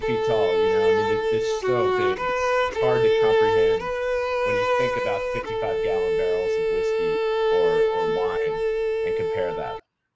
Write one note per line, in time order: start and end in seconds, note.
0.01 1.62 A4
1.62 2.16 F#4
2.17 2.71 B4
2.74 3.80 A4
3.80 5.43 B4
5.45 9.80 A4